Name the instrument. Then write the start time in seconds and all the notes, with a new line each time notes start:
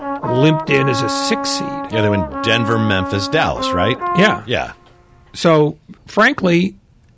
trombone
0.00 C#4
0.25 D#4
0.66 C#4
1.90 D#4
2.30 C#4
3.57 C4
3.99 F4